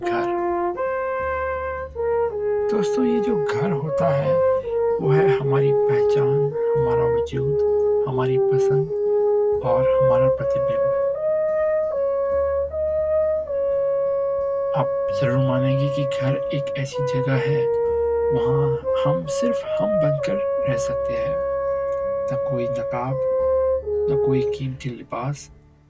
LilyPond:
\new Staff \with { instrumentName = "horn" } { \time 4/4 \tempo 4 = 78 f'4 c''4. ais'8 gis'4~ | gis'4 cis''8 c''8 ais'8 g'8 gis'4~ | gis'8 ais'4 gis'4 g'4 gis'8~ | gis'8 c''4 cis''4 dis''4 cis''8~ |
cis''8 dis''4 cis''2~ cis''8~ | cis''2 b'8 ais'4.~ | ais'8 c''8 cis''8 dis''8. cis''4.~ cis''16~ | cis''2 c''4 gis'4 | }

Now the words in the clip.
घर। दोस्तों, ये जो घर होता है, वो है हमारी पहचान, हमारा वजूद, हमारी पसंद और हमारा प्रतिबिंब। आप ज़रूर मानेंगे कि घर एक ऐसी जगह है, वहाँ हम सिर्फ़ हम बनकर रह सकते हैं। न कोई नकाब, न कोई कीमती लिबास,